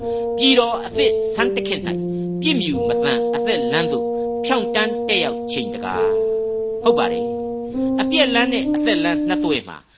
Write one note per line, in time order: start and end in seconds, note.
0.00 0.91 A#3
0.93 1.36 A3
1.36 1.82 G3
1.82 2.73 F3
2.73 5.91 A#3
5.93 6.81 A3
6.81 7.72 A#3
7.73 8.63 C4
8.63 9.54 D4